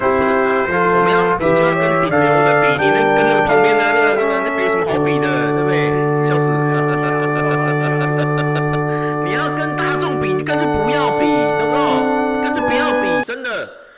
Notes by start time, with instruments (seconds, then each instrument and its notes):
0.00 tuba C4, trombone E4, horn G4, trumpet C5
0.67 tuba F3, trombone F4, horn A4
1.39 tuba E3, trombone G4, horn B4, trumpet E5
1.73 horn C#5
2.09 tuba D3, trombone A4, horn D5, trumpet F5
2.76 tuba G3, trombone D4, horn A#4, trumpet G5
3.47 tuba A3, horn A4, trumpet F5
4.16 trombone C#4, trumpet E5
4.86 tuba D3, trombone F#4, trumpet D5
9.75 horn F#4
10.46 trombone D4, horn A4, trumpet F#5
11.17 tuba D4
11.85 tuba C4
12.55 tuba B3, horn B4, trumpet G#5